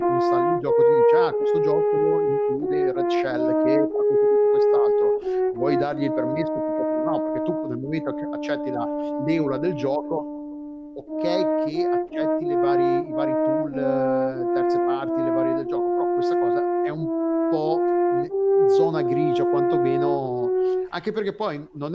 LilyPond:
\new Staff \with { instrumentName = "horn" } { \time 4/4 \tempo 4 = 92 f'4 ais'4 gis'2 | fis'8 f'8 dis'4 gis'2 | fis'8 f'8 dis'2. | d'1~ |
d'4 dis'4 f'8 dis'8 f'4 | dis'4 c'4 f'4 e'4 | f'2 e'4 f'4 | g'4 f'2 fis'4 | }